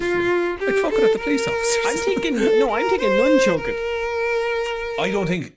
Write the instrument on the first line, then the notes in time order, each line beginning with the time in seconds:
violin
0.00 F4
0.59 G4
0.90 A4
1.17 A#4
2.38 A4
2.69 A#4
2.98 C5
3.56 A#4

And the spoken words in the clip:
do? You know, I'd fuck it at the police officers. I'm thinking no, I'm thinking nunchuck it. I don't think